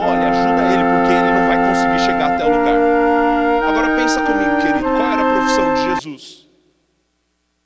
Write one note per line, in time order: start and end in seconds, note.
0.00 2.40 F3
0.00 2.42 C4
0.00 2.40 A4
0.00 3.60 F5
2.41 3.59 A#3
2.41 3.62 D4
2.41 4.80 A#4
3.59 4.19 D#4
3.59 5.99 D#4
3.59 4.80 G5
4.22 4.82 D4
4.80 5.99 C4
4.80 5.99 C5
4.80 5.99 A5